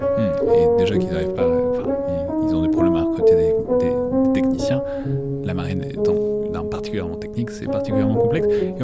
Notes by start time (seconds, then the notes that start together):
0.00 C#4
0.46 A#3
0.94 F#3
1.37 B3
1.86 C#4
2.28 D#4
2.76 E4
3.19 A3
3.68 B3
4.11 C4
4.58 C#4
5.04 C#3
5.95 G#3
7.66 C#4
7.90 C4
8.15 A#3
8.36 G#3
8.58 F#3